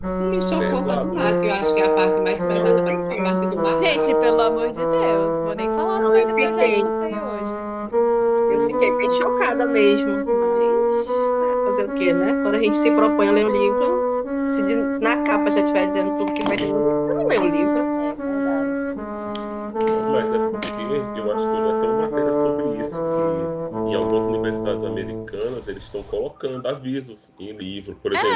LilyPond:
\new Staff \with { instrumentName = "bassoon" } { \time 4/4 \tempo 4 = 76 fis4. f8 dis4 f4 | fis8 e8 dis4 e4 a4~ | a4 gis4 ais4 b4 | cis'4 ais4 b4 cis'4 |
d'4 b4 cis'4 d'4~ | d'4 d4 d'4 cis'4 | gis4 a4 gis4 a4 | d4 e4 a,2 | }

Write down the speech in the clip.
Não me chocou Pesado, tanto mais. Né? Eu acho que é a parte mais pesada para mim foi a parte do mar. Gente, pelo amor de Deus, vou nem falar as coisas que eu já escutei hoje. Eu fiquei bem chocada mesmo, mas é, fazer o quê, né? Quando a gente se propõe a ler o livro, se de, na capa já estiver dizendo tudo que vai ter no livro, eu não leio o livro. É verdade. Não, mas é porque eu acho que eu li até uma matéria sobre isso, que em algumas universidades americanas eles estão colocando avisos em livro, por é, exemplo.